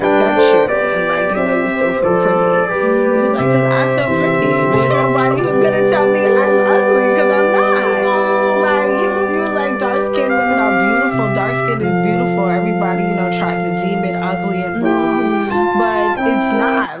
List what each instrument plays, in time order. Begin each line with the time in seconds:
0.00 tuba G3, trombone D4, horn B4, trumpet G5
0.35 tuba A3, horn C5
0.65 tuba B3, trombone G4, trumpet D5, horn D5
1.34 tuba C4, trumpet E5
1.72 horn C5
2.03 tuba F3, trombone A4, trumpet D5
2.68 tuba G3, trombone G4, horn B4
3.37 tuba C3, horn C5, trumpet E5
4.04 tuba E3, trombone C4, horn G4
4.38 tuba D3
4.72 tuba C3
5.37 tuba G3, trombone B3, trumpet D5
9.79 trombone G4, horn B4
10.13 trumpet D#5
10.29 trumpet F5
10.45 tuba C4, horn C5
11.11 tuba C3, trumpet E5
11.79 tuba F3, trombone A4, trumpet F5
14.80 tuba E4, trombone G4, trumpet G5
15.48 trombone F4, tuba F4, trumpet A5
16.16 tuba C4, trombone E4, trumpet G5
16.51 horn A#4